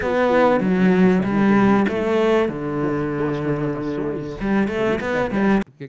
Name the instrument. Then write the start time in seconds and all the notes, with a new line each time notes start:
cello
0.01 B3
0.60 F#3
1.23 G3
1.88 A3
2.49 D3
4.40 G3
4.68 A3
5.00 B3
5.30 G3